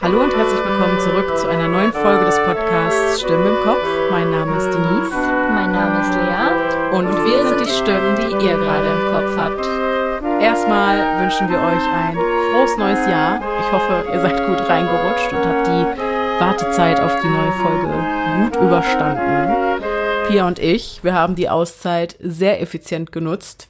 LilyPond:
<<
  \new Staff \with { instrumentName = "flute" } { \time 4/4 \tempo 4 = 94 d''2 e''4 fis''4 | e''4 d''4 cis''2 | b'2 c''4 d''4 | e''4 d''2 dis''4 |
f''4 g''4 a''4 ais''4 | fis''4 gis''4 f''2 | fis''4 gis''4 f''4 ais''4 | gis''4 fis''4 f''4 dis''4 | }
  \new Staff \with { instrumentName = "oboe" } { \time 4/4 b'2~ b'8 cis''8 d''4 | cis''4 b'2 ais'4 | fis'4 g'2 a'8 b'8 | c''4 b'2 c''4 |
ais'2 c''4 cis''4 | gis'4 c''4 cis''2~ | cis''4 dis''4 cis''2 | c''4 ais'4 gis'8 ais'8 c''4 | }
  \new Staff \with { instrumentName = "clarinet" } { \time 4/4 fis'4 g'2 a'4~ | a'8 g'8 fis'4 g'4 fis'8 e'8 | d'2 e'4 f'4 | g'1 |
f'4 dis'2 f'4 | dis'4 gis'2. | cis'4 gis'2 fis'8 f'8 | dis'4 cis'8 dis'8 f'8 fis'8 gis'4 | }
  \new Staff \with { instrumentName = "bassoon" } { \time 4/4 b8 a8 g8 fis8 e4 d4 | a4 b4 e4 fis4 | b,4 g8 fis8 e4 d4 | c4 g2 c'4 |
d'4 dis'4 c'4 ais4 | c'4 gis4 cis'4 c'16 b8. | ais4 c'4 cis'4 fis4 | gis4 ais8 c'8 cis'4 gis4 | }
>>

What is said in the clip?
Hallo und herzlich willkommen zurück zu einer neuen Folge des Podcasts Stimmen im Kopf. Mein Name ist Denise. Mein Name ist Lea. Und, und wir, wir, sind die Stimmen, die ihr gerade im Kopf habt. Erstmal wünschen wir euch ein frohes neues Jahr. Ich hoffe, ihr seid gut reingerutscht und habt die Wartezeit auf die neue Folge gut überstanden. Pia und ich, wir haben die Auszeit sehr effizient genutzt.